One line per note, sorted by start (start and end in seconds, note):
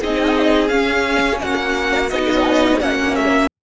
0.00 0.70 C4
0.00 0.68 D#4
0.00 1.40 G#4
0.00 0.68 D#5
0.68 2.08 C#4
0.68 1.40 C#4
0.68 1.37 F5
1.40 2.11 A#3
1.40 3.47 F#4
1.40 2.09 F#5
2.09 2.80 B3
2.09 2.81 D#4
2.09 2.79 D#5
2.80 3.47 A#3
2.80 3.47 C#4
2.80 3.15 F#5
3.15 3.47 E5